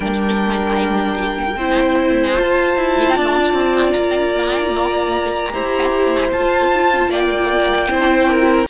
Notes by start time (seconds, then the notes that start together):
0.00 G3 D4 A#4 G5
1.56 C4 E4 C5
2.34 F4 A5
2.76 E4
3.15 D4 D5
3.53 C4
3.91 A#3 A#5
5.50 E4 G4 C5
6.31 F4 A5
7.09 A#3 D5 G5
7.89 C4 E4 C5
8.29 A#4